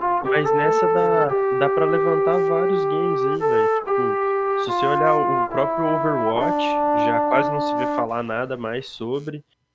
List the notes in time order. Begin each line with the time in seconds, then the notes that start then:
0.00 F4
0.25 G4
0.44 A4
1.29 G4
3.40 A4
3.86 G4
4.67 F4
5.50 E4
6.39 D4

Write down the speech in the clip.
mas nessa dá, dá para levantar vários games aí, velho. Tipo, se você olhar o próprio Overwatch, já quase não se vê falar nada mais sobre.